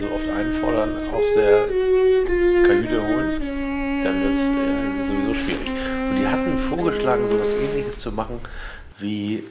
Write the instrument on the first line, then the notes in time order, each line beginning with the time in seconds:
viola
0.00 D#4
1.13 G#4
1.69 F#4
2.27 F4
2.84 D#4
3.40 C#4
5.63 C4
6.79 G#3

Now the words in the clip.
so oft einfordern, aus der Kajüte holen, dann wird es sowieso schwierig. Und die hatten vorgeschlagen, so etwas ähnliches zu machen wie